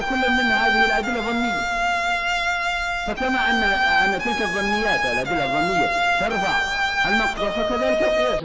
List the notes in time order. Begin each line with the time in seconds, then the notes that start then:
0.00 G5
1.03 F5
3.16 G5
4.19 G#5
5.25 F5
6.30 G5
7.36 D#5